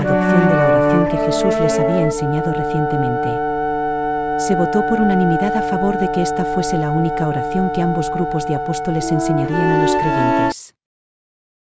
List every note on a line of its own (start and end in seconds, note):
0.00 0.54 F#3
0.00 1.58 D4
0.00 1.07 F#4
0.00 1.07 D5
0.54 1.06 D3
1.07 2.11 A3
1.07 10.52 A4
1.07 2.13 E5
1.62 2.08 C#4
2.08 9.48 D3
2.08 8.92 D4
2.14 9.50 F#5
8.97 9.50 E4
9.48 10.01 D4
9.48 10.01 F#4
9.48 10.52 A5
10.01 10.52 C#4
10.01 10.52 E4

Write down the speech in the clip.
adopción de la oración que Jesús les había enseñado recientemente. Se votó por unanimidad a favor de que esta fuese la única oración que ambos grupos de apóstoles enseñarían a los creyentes.